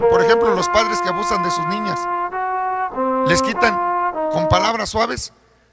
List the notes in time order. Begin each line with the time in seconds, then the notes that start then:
0.00 A#3
0.58 F4
2.31 F#4
2.94 C4
3.55 F4
4.13 D#4